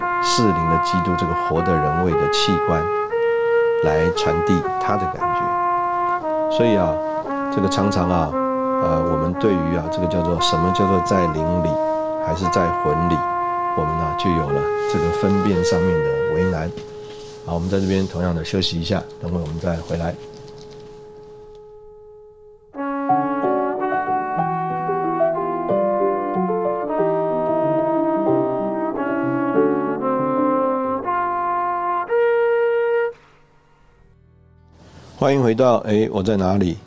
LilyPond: \new Staff \with { instrumentName = "trombone" } { \time 4/4 \tempo 4 = 58 f'4. fis'8 gis'4 ais'4 | gis'8 fis'8 f'4 dis'4 cis'4 | c'4 cis'8 dis'8 f'4 dis'4 | f'2 gis'4 ais'4 |
gis'1~ | gis'2 cis'4 fis'4~ | fis'8 f'4. dis'2 | cis'4 c'4 f'4 ais'4 | }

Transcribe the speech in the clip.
是灵的基督这个活的人味的器官，来传递他的感觉。所以啊，这个常常啊，呃，我们对于啊，这个叫做什么叫做在灵里，还是在魂里？我们呢就有了这个分辨上面的为难。好，我们在这边同样的休息一下，等会我们再回来。欢迎回到哎，我在哪里？